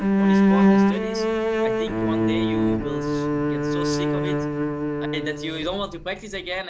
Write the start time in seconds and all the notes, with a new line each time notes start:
0.00 G3
0.93 A3
1.89 A2
2.79 D3